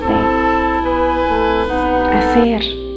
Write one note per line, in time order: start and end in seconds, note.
0.00 0.82 C4
0.00 1.65 E4
0.00 0.81 A4
0.00 0.84 A5
0.82 1.22 B3
0.82 2.06 B4
0.82 1.65 G#5
1.28 1.68 A3
1.65 2.44 B3
1.65 2.44 D#4
1.65 2.44 F#5
2.09 2.44 A4